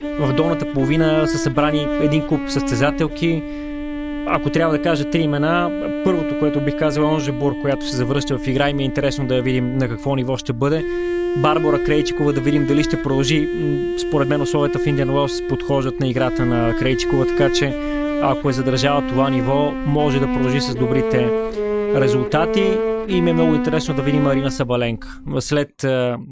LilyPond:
\new Staff \with { instrumentName = "viola" } { \time 4/4 \tempo 4 = 78 d'4 e'4 d'4 cis'4 | d'1~ | d'1~ | d'2 f'2 |
e'4 f'2.~ | f'4 e'4 f'4 d'4 | c'2 b4 a4 | gis4 a4 b4 c'4 | }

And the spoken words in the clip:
В долната половина са събрани един куп състезателки. Ако трябва да кажа три имена, първото, което бих казал е Онжебор, която се завръща в игра и ми е интересно да видим на какво ниво ще бъде. Барбара Крейчикова да видим дали ще продължи. Според мен условията в Индиан Уелс подхождат на играта на Крейчикова, така че ако е задържала това ниво, може да продължи с добрите резултати. И ми е много интересно да видим Арина Сабаленка. След е,